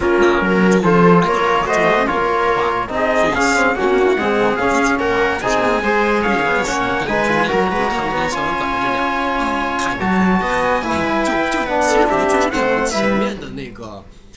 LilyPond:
<<
  \new Staff \with { instrumentName = "trumpet" } { \time 4/4 \tempo 4 = 144 ais'2 c''4 cis''4 | dis''4 cis''2 dis''4 | f''4 fis''2 f''4 | fis''4 gis''2 f''4 |
fis''4 gis''4 ais''2 | gis''1 | a''4. gis''4. g''4 | fis''4 e''4 fis''4 e''4 | }
  \new Staff \with { instrumentName = "viola" } { \time 4/4 f'4 ais'4 a'4 ais'4 | c''4 ais'2 gis'4~ | gis'4 fis'4 gis'2 | ais'4 gis'4 c''4 cis''4~ |
cis''4 b'4 ais'8 b'8 cis''4~ | cis''1~ | cis''4 dis''4 b'2~ | b'8 a'8 g'4 c''4 b'4 | }
  \new Staff \with { instrumentName = "trombone" } { \time 4/4 cis'2 f'2 | fis'4 f'2 dis'4 | cis'8 c'8 cis'4 gis4 cis'4~ | cis'4 dis'4 gis'2 |
cis'4 dis'8 f'8 fis'2 | f'1 | fis'2 e'2 | d'2 c'4 e'4 | }
  \new Staff \with { instrumentName = "cello" } { \time 4/4 ais4 fis4 f4 ais4 | a4 ais2 c'4 | cis'4 ais4 c'4 cis'4 | ais4 c'4 gis4 cis'8 b8 |
ais4 gis4 fis8 gis8 ais8 b8 | cis'1 | fis4 b4 e'2 | b4 c'8 b8 a4 g4 | }
>>